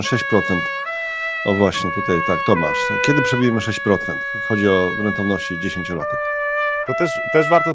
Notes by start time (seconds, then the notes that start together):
0.03 C#5
0.85 E5
1.73 C#5
2.55 B4
3.41 C#5
6.00 D5
6.86 E5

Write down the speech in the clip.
6%? O właśnie, tutaj tak, Tomasz. Kiedy przebijemy 6%? Chodzi o rentowności 10-latek to też, też warto